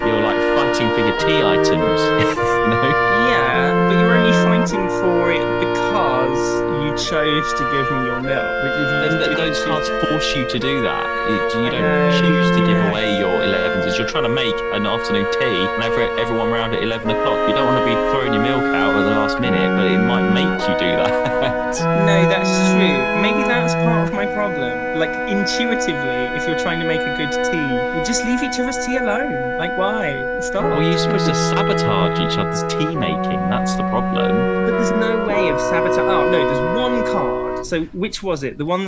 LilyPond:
<<
  \new Staff \with { instrumentName = "oboe" } { \time 4/4 \tempo 4 = 51 ais'4. c''8 d''4 c''4 | ais'2 d''4 f''4 | dis''4 cis''4 c''4 f''4 | cis''2~ cis''8 dis''4 f''8~ |
f''8 fis''2 gis''4.~ | gis''8 fis''2.~ fis''8~ | fis''2 e''2 | cis''2 b'2 | }
  \new Staff \with { instrumentName = "clarinet" } { \time 4/4 f'4 g'8 a'8 ais'4 a'4 | f'2 ais'4 c''4~ | c''4 ais'4 a'4 c''4 | ais'2~ ais'8 gis'4.~ |
gis'8 ais'4 b'2~ b'8~ | b'1~ | b'1~ | b'4 ais'4 fis'2 | }
  \new Staff \with { instrumentName = "trombone" } { \time 4/4 d'4 dis'4 f'4. dis'8 | d'2 f'2~ | f'1~ | f'2~ f'8 dis'4 cis'8~ |
cis'4. dis'4 e'4.~ | e'8 dis'2.~ dis'8~ | dis'2 gis'2 | fis'4. e'8 dis'2 | }
  \new Staff \with { instrumentName = "cello" } { \time 4/4 ais4 dis4 ais,4 f4 | ais,2 ais4 a4~ | a4 ais4 f4 a4 | ais2~ ais8 c'4 cis'8~ |
cis'8 fis4 b4 e8 fis8 gis8 | e8 b2.~ b8~ | b2 e2 | fis2 b,2 | }
>>